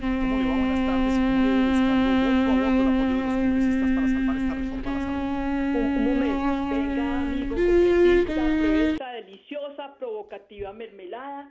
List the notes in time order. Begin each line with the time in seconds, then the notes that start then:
0.00 C4
4.84 C#4
7.56 F4
8.28 D#4